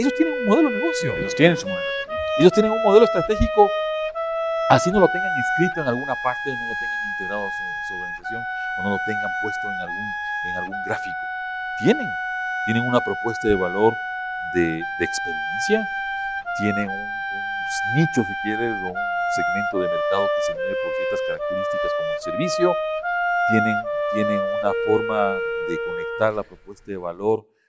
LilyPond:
\new Staff \with { instrumentName = "clarinet" } { \time 4/4 \tempo 4 = 73 b'2 cis''8 dis''8 e''4 | dis''4 e''4 fis''4 gis''4~ | gis''2 fis''2 | gis''4 fis''2.~ |
fis''2 g''2 | f''8 g''2~ g''8 f''4 | d''4 c''4 d''4 dis''4 | f''4 d''4 ais'2 | }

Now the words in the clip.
Ellos tienen un modelo de negocio. Ellos tienen su modelo también. Ellos tienen un modelo estratégico, así no lo tengan escrito en alguna parte o no lo tengan integrado a su, a su organización o no lo tengan puesto en algún, en algún gráfico. Tienen, tienen una propuesta de valor de, de experiencia, tienen un, un nicho, si quieres, o un segmento de mercado que se mueve por ciertas características como el servicio, tienen, tienen una forma de conectar la propuesta de valor